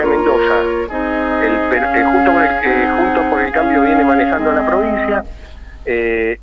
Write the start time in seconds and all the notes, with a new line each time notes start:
0.00 A#3 F4 A#4 C#5
0.88 C4 D#4 G#4 D#5
1.75 C#4 F5
2.60 C4 D#4 F#5
3.50 C#4 F5
4.36 G#3 C4 D#5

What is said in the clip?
de Mendoza, el, eh, junto por el eh, Juntos por el Cambio viene manejando la provincia. Eh,